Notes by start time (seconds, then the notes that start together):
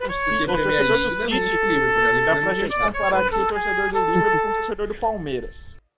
0.00 B4
0.08 C#5
0.47 B4
1.30 A4
2.69 D5
2.93 C#5
3.13 B4
3.31 A4
3.53 G#4
3.93 A4